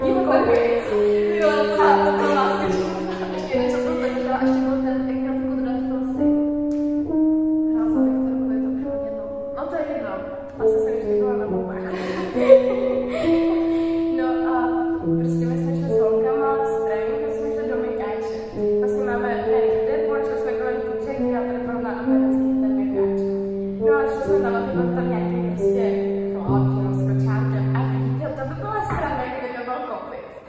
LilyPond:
\new Staff \with { instrumentName = "tuba" } { \time 4/4 \tempo 4 = 68 c'8 ais8 gis4 g4 fis4 | b4 c'2 d'4 | dis'4 c'4 cis'2 | a8 gis8 fis4 b4 e'4~ |
e'4 e4 a2~ | a4 gis4 a2 | b4 c'4 g4 a8 g8 | f4 g4 c2 | }